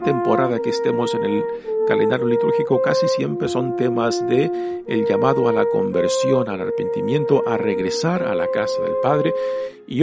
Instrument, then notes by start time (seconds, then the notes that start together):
horn
0.00 F4
0.54 A#4
1.64 A4
2.16 A#4
2.68 C5
3.25 F4
4.86 A#4
5.92 C5
6.49 A#4
8.14 C5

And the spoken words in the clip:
temporada que estemos en el calendario litúrgico, casi siempre son temas de el llamado a la conversión, al arrepentimiento, a regresar a la casa del Padre. Y